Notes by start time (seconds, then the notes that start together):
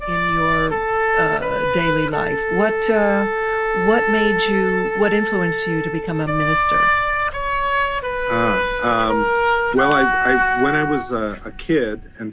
0.00 D5
0.70 A4
1.40 B4
2.12 A4
6.26 D5
7.33 C#5
8.02 B4
9.08 A#4
9.76 F#4